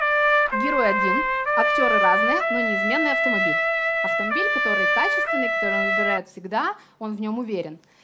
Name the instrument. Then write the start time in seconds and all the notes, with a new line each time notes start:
trumpet
0.00 D5
0.51 C5
1.45 D5
2.39 E5
4.30 D5
5.26 E5